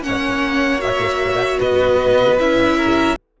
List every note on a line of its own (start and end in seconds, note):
0.00 1.58 A#3
0.00 0.78 C#4
0.00 1.59 C#5
0.00 0.80 F#5
0.78 2.36 F#4
0.78 1.59 E5
1.59 2.39 B3
1.59 2.77 B4
1.59 2.38 D#5
2.38 3.16 C#4
2.38 3.16 E4
2.38 3.16 E5
2.77 3.16 A#4